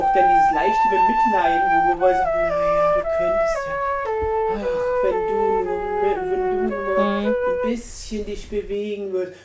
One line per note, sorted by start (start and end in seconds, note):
0.00 0.52 G5
0.52 1.42 A5
1.42 1.95 G5
1.99 2.24 F#5
2.24 2.50 E5
2.50 3.02 D5
3.03 3.55 E5
3.55 4.05 C#5
4.05 4.58 A4
4.61 5.11 B4
5.11 5.63 A4
5.64 6.15 G#4
6.15 6.68 F#4
6.69 7.22 C#5
7.23 7.75 B4